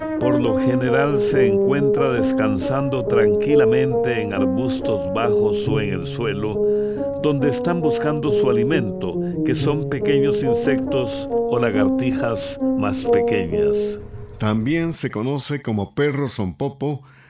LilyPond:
\new Staff \with { instrumentName = "tuba" } { \time 4/4 \tempo 4 = 138 dis'8 d'8 c'4 ais8 gis8 g4 | gis8 ais8 c'4 cis'4 gis4 | a4 ais4 c'4 cis'4 | gis4 cis2 gis4 |
cis'4 b4 ais4 gis4 | fis4 f8 dis8 cis4 gis4 | ais8 c'8 cis'4 ais4 c'4 | cis'4 c'4 ais4 gis4 | }